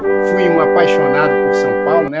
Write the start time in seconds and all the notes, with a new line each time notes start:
0.00 G3 B3 D4 G4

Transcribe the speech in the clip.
fui um apaixonado por São Paulo, né?